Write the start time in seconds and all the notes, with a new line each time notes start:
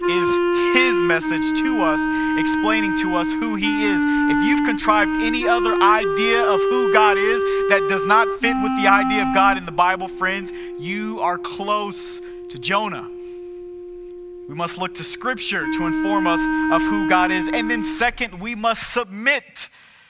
0.00 F4
1.19 D#4
3.60 D4
4.79 D#4
5.38 F4
5.98 G4
8.40 C4
9.59 F4
15.59 D#4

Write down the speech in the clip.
is His message to us, explaining to us who He is. If you've contrived any other idea of who God is that does not fit with the idea of God in the Bible, friends, you are close to Jonah. We must look to Scripture to inform us of who God is. And then, second, we must submit